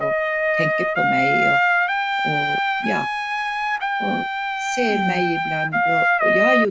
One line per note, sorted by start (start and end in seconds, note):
0.00 0.95 D#5
0.95 1.87 F5
1.87 2.83 G5
2.83 3.78 G#5
3.80 5.71 G5
5.72 6.19 F5
6.19 6.65 D#5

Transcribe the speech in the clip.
och tänker på mig och, och ja, och ser Mm. mig ibland. Och, och jag är ju